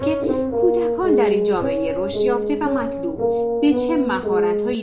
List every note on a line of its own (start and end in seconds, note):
0.00 0.25 C#4
0.28 0.52 C4
0.52 1.03 A#3
1.03 1.56 G#3
1.61 2.13 C#4
2.13 2.64 G#3
2.64 3.17 C#4
3.19 3.70 A#3
3.70 4.23 B3
4.23 4.75 G#3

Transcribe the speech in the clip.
که کودکان در این جامعه رشد یافته و مطلوب به چه مهارت‌هایی